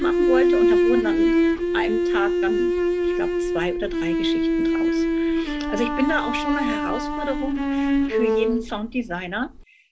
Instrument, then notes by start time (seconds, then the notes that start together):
viola
0.00 F4
1.04 E4
1.58 F4
3.92 E4
5.45 D4
7.56 C#4
8.10 A3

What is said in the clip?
machen wollte. Und da wurden dann einem Tag dann, ich glaube, zwei oder drei Geschichten draus. Also ich bin da auch schon eine Herausforderung für jeden Sounddesigner,